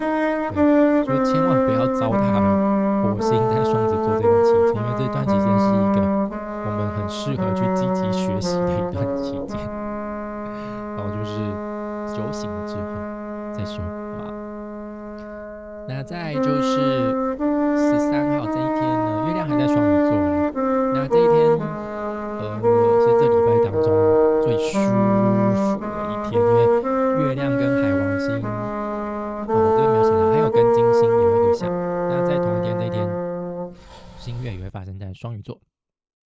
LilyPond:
\new Staff \with { instrumentName = "bassoon" } { \time 4/4 \tempo 4 = 57 dis'8 d'8 c'4 g4 a4 | ais8 gis8 g4 gis4 fis4 | f8 cis8 gis2.~ | gis2.~ gis8 c'8~ |
c'8 d'4 dis'4 d'4 c'8 | ais8 gis4 ais4 dis4 g8~ | g8 gis8 ais8 c'8 cis'4 gis4 | a4 ais4 f2 | }